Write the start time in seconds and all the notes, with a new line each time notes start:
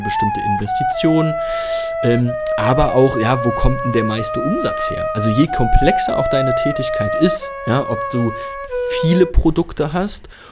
0.00 G#5
0.13 A5
0.28 G#5
0.65 F#5
0.92 E5
2.24 D#5
2.88 C#5
4.16 D#5
5.47 F#5
6.08 E5
6.73 D#5
7.40 C#5
8.69 B4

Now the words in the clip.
bestimmte Investition? Ähm, aber auch, ja, wo kommt denn der meiste Umsatz her? Also je komplexer auch deine Tätigkeit ist, ja, ob du viele Produkte hast